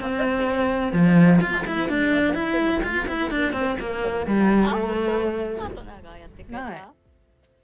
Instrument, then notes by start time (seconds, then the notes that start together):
cello
0.00 C4
0.92 F3
1.40 F4
1.66 E4
1.88 D4
2.34 E4
2.83 F4
3.08 E4
3.30 D4
3.52 C4
3.79 A#3
4.26 G3
4.69 A3